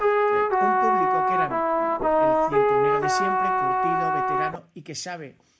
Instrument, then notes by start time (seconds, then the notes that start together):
trombone
0.00 G#4
0.50 F#4
1.49 E4
2.02 D#4
2.51 G#4
3.02 F#4